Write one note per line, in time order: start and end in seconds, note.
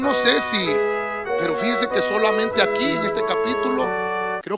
0.00 0.65 B3
0.00 0.63 F#4
0.00 1.26 B4
0.00 0.64 D#5
0.64 1.26 G#3
0.64 1.25 G#4
0.64 1.25 E5
1.25 1.89 A#3
1.25 2.51 F#4
1.25 1.88 C#5
1.25 1.56 F#5
1.57 1.88 E5
1.88 2.18 B3
1.88 3.14 B4
1.88 2.52 D#5
2.18 2.49 A3
2.52 2.83 G#3
2.52 3.79 E4
2.52 3.15 E5
2.83 2.99 E3
3.01 3.15 G#3
3.14 3.47 A3
3.14 4.41 A4
3.14 3.79 C#5
3.47 3.79 G#3
3.79 4.41 F#3
3.79 4.41 F#4
3.79 4.41 D5